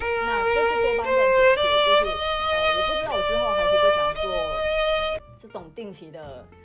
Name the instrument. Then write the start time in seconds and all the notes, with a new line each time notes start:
violin
0.00 A#4
1.04 C5
1.56 D5
2.03 D#5
3.11 D5
4.15 D#5